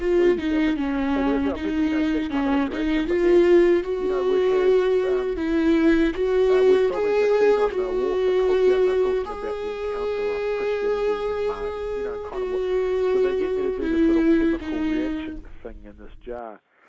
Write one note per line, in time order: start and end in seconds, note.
0.00 0.38 F4
0.38 0.76 D#4
0.76 1.53 C#4
1.56 2.30 D#4
2.30 2.69 C#4
2.72 3.07 D#4
3.07 3.83 F4
3.83 5.36 F#4
5.36 6.13 E4
6.14 6.91 F#4
6.93 7.70 G#4
7.71 9.24 F#4
9.24 12.32 G#4
12.33 13.81 F#4
13.81 14.58 E4
14.60 15.37 D#4